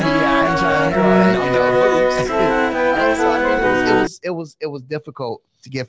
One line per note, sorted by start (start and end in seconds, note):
0.00 0.45 C#4
0.00 0.46 E4
0.00 0.91 C#5
0.00 0.45 G#5
0.45 0.92 A#3
0.45 0.91 C#4
0.45 0.90 F#5
0.90 1.35 F#3
0.90 2.26 F#4
0.90 1.37 A#4
0.90 1.34 E5
1.34 2.25 B3
1.34 2.27 B4
1.34 2.25 D#5
2.26 2.72 C4
2.26 3.61 E4
2.26 2.73 A4
2.26 2.49 E5
2.49 2.71 F#5
2.72 2.94 B3
2.72 2.97 B4
2.72 3.17 G5
2.97 3.16 A3
2.97 3.15 C5
3.15 3.58 B3
3.15 3.38 A4
3.15 4.07 F#5
3.42 3.59 C5
3.58 4.03 B2
3.58 4.07 D#4
3.58 3.82 B4
3.83 4.05 A4